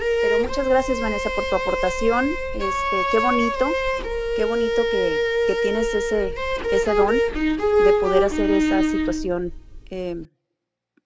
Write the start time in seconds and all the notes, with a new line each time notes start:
0.00 A#4
0.48 C5
2.60 C#5
3.55 C5
4.03 A#4
6.36 C5
6.63 A#4
6.86 G#4
7.08 A#4
7.34 D#4
7.58 G#4
8.05 G4
8.31 D#4